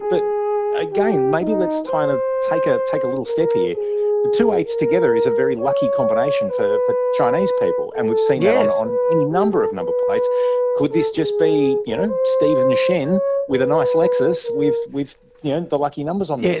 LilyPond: \new Staff \with { instrumentName = "horn" } { \time 4/4 \tempo 4 = 129 gis'2 g'4 dis'4 | c''2. ais'4 | gis'2 ais'2 | cis''2 b'2~ |
b'4 a'4 cis''4 b'4 | g'8 a'8 b'2~ b'8 a'8 | gis'4. ais'8 c''2 | cis''4 b'2 ais'4 | }